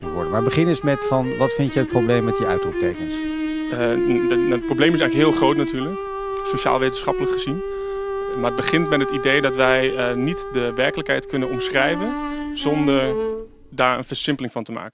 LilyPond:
\new Staff \with { instrumentName = "viola" } { \time 4/4 \tempo 4 = 143 g'2 gis'4 ais'4 | dis'8 f'8 g'4. f'8 dis'4~ | dis'4 f'2 e'4~ | e'4.~ e'16 g'2~ g'16~ |
g'8. fis'4 g'2~ g'16~ | g'1~ | g'2. fis'4 | d'2 cis'4 a4 | }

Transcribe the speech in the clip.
moet worden? Maar begin eens met van wat vind je het probleem met die uitroeptekens? Uh, het probleem is eigenlijk heel groot natuurlijk, sociaal-wetenschappelijk gezien. Maar het begint met het idee dat wij niet de werkelijkheid kunnen omschrijven zonder daar een versimpeling van te maken.